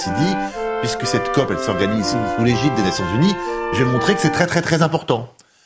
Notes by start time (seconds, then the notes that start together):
0.00 G3 D4 B4 G5
0.49 A3 A4 C5 F5
0.97 B3 G4 D5
1.48 C4 C5 E5
1.97 D4 F4 B4 F5
2.47 E4 G4 C5 G5
2.95 F4 A5
3.44 A#3 D5
3.92 E4 G5
4.18 D4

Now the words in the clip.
Il dit, puisque cette COP, elle s'organise sous l'égide des Nations Unies, je vais montrer que c'est très très très important.